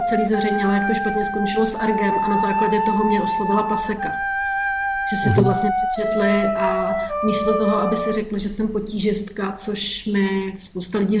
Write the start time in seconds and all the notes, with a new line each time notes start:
0.00 F5
0.31 G5
1.72 A5
3.98 G5
5.41 F#5
5.95 E5
7.08 D5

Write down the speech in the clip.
celý zveřejnila, jak to špatně skončilo s Argem a na základě toho mě oslovila paseka že si to mhm. vlastně přečetli a místo toho, aby si řekli, že jsem potížistka, což mi spousta lidí